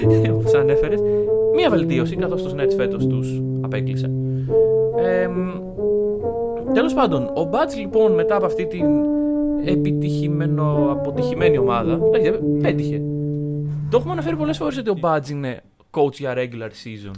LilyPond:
\new Staff \with { instrumentName = "tuba" } { \time 4/4 \tempo 4 = 140 a,4 a4 gis4 a4 | e4 fis4 g4 c4~ | c2~ c8 a4 ais8~ | ais8 fis4 gis4 ais4 c'8~ |
c'8 cis'2 a4.~ | a8 d'2 d4.~ | d4 d'8 cis'8 b8 a8 g8 e8 | a4 d2. | }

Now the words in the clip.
όπως ανέφερες. Μία βελτίωση, καθώς τους Nets φέτος τους απέκλεισε. Ε, μ, Τέλος πάντων, ο Bud λοιπόν μετά από αυτή την επιτυχημένο, αποτυχημένη ομάδα. εντάξει, Πέτυχε. Το έχουμε αναφέρει πολλές φορές ότι ο Μπάτζ είναι coach για regular season.